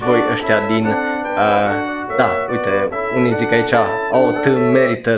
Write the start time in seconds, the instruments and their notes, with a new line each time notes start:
0.00 tuba D4, trombone F#4, horn A4, trumpet D5
0.40 tuba C#4, trombone E4, trumpet E5
0.83 tuba C4, trombone D4, trumpet F#5
1.21 tuba B3, horn B4, trumpet G5
1.44 tuba C#4, trombone E4
1.64 tuba D4, trombone F#4, horn A4, trumpet F#5
1.86 horn D5
2.08 tuba A#3, horn C#5, trumpet E5
2.47 tuba B3, horn B4, trumpet D5
2.90 tuba C#4, trombone E4, horn A4, trumpet E5
3.29 trombone D4, tuba D4, trumpet F#5
3.71 tuba C#4, trombone E4, trumpet A5
4.13 trombone D4, tuba D4, trumpet F#5
4.34 trombone A4, horn D5
4.53 tuba A3, horn C#5, trumpet E5
4.73 trombone G4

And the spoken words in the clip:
voi ăștia din uh, da, uite, unii zic aici, oh, tu merită,